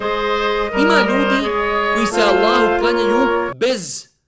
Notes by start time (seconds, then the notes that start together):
0.00 G#3 G#4 C5 D#5
0.69 G3 A#4
1.07 C5
1.40 G#3 G#4 C#5
2.09 A3 F4 C5 F5
2.80 A#3 A#4 C#5